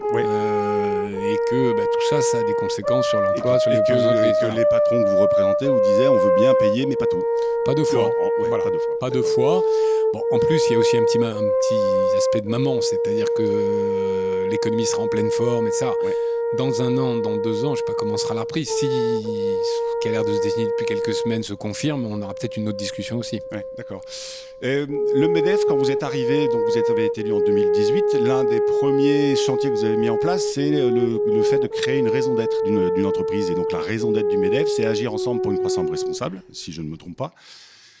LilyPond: \new Staff \with { instrumentName = "horn" } { \time 4/4 \tempo 4 = 53 gis'4 ais'4. d''8 dis''4 | d''4 c''4 ais'2 | a'4 ais'4 c''4 ais'4~ | ais'1~ |
ais'8 a'8 ais'2 c''4~ | c''2 gis'4 ais'4 | gis'2. fis'8 gis'8 | a'2 gis'4 fis'4 | }